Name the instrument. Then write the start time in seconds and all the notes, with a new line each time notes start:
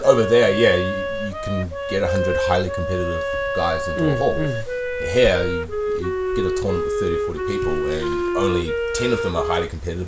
clarinet
0.00 C#5
1.31 D#5
1.70 C#5
2.01 C5
2.65 C#5
4.65 B4
5.31 A#4
5.68 G#4
6.00 F#4
6.65 G#4
7.34 F#4
7.98 F4
8.64 A#4
9.32 G#4